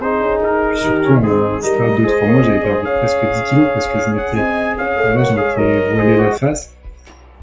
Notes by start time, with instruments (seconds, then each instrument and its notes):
0.00 tuba C4, trombone D#4, horn G#4, trumpet C5
0.20 tuba C#4
0.41 tuba D#4, trumpet A#4
0.80 tuba D#3, horn G4
1.03 trombone C#4
1.21 tuba G#3, trombone C4, horn D#4, trumpet G#4
1.61 tuba G3, trombone D#4, horn A#4, trumpet D#5
2.02 tuba G#3, trombone G#4, horn C5
2.25 tuba A#3, horn C#5
2.41 tuba C4, horn D#5
2.62 tuba G#3, horn C5
2.83 tuba C#4, horn C#5, trumpet F5
4.17 trumpet F#5
4.35 tuba C4, horn D#5, trumpet G#5
4.77 tuba C#4, horn C#5, trumpet F5
4.96 tuba A3
5.14 tuba A#3, trombone F#4, trumpet F#5
5.37 tuba G#3, trombone G#4, trumpet F5
5.56 tuba F#3, trombone A#4, trumpet D#5
5.96 tuba G#3, trombone G#4, horn C5
6.18 trombone F#4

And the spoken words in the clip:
Puis surtout, en, je sais pas, 2-3 mois, j'avais perdu presque 10 kilos parce que je m'étais, voilà, voilé la face.